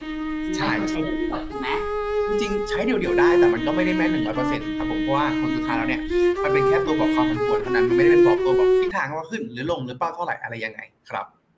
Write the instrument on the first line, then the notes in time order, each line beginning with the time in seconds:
viola
0.01 D#4
1.50 G#4
3.05 F4
3.55 D#4
4.34 D4
4.60 D#4
6.09 F4
6.35 G4
6.85 D#4
7.35 G#4
7.65 F#4
7.89 F4
8.37 F#4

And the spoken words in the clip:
ไม่ควรใช้เดี่ยวถูกไหมจริงๆ ใช้เดี่ยวๆได้แต่มันก็ไม่ได้แม่นหนึ่งร้อยเปอร์เซ็นต์ครับผมเพราะว่าผลสุดท้ายแล้วเนี่ยมันเป็นแค่ตัวบอกความมันผวนเท่านั้นมันไม่ได้เป็นบอกตัวบอกทิศทางว่าขึ้นหรือลงหรือเป้าเท่าไหร่อะไรยังไงครับ